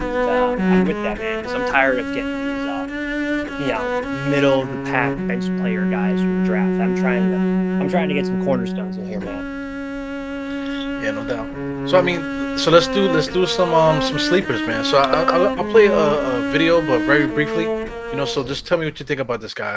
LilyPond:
\new Staff \with { instrumentName = "cello" } { \time 4/4 \tempo 4 = 104 b4 fis8 gis8 a8 b8 cis'4~ | cis'4 d'4 cis'8 b8 cis'4 | cis4 fis2.~ | fis1 |
cis'1 | cis4 cis'4 c'4 ais4 | c'8 d'8 dis'8 cis'8 c'4 gis4 | cis'4 dis'4 a4 ais4 | }